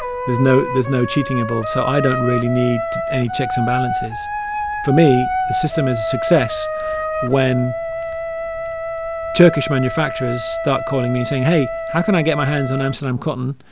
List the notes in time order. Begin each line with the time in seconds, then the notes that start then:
0.00 B4
0.83 C#5
1.61 D#5
2.43 E5
3.26 F#5
4.09 G#5
4.87 F#5
5.69 E5
6.48 D#5
7.29 E5